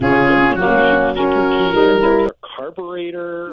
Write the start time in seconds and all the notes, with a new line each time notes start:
0.00 C#3 C#4 F4 G#4
0.55 F#3 A#3 C#4 F#4
1.15 C#4 F#4 A#4
1.72 G3 D#4 A#4
1.99 E4